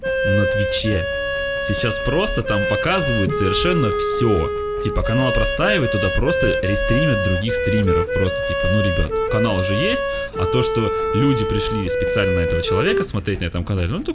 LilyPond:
\new Staff \with { instrumentName = "clarinet" } { \time 4/4 \tempo 4 = 147 c''2 cis''2~ | cis''2 c''4 cis''4 | gis'1~ | gis'16 cis''4. c''8 cis''4 c''8.~ |
c''16 cis''2 b'4 a'8 b'16~ | b'16 cis''2 a'8 b'8 cis''8.~ | cis''4~ cis''16 a'2~ a'8.~ | a'4 b'2 a'8 g'8 | }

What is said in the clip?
на Твиче сейчас просто там показывают совершенно все. Типа канал простаивает, туда просто рестримят других стримеров. Просто типа, ну, ребят, канал же есть, а то, что люди пришли специально на этого человека смотреть на этом канале, ну, то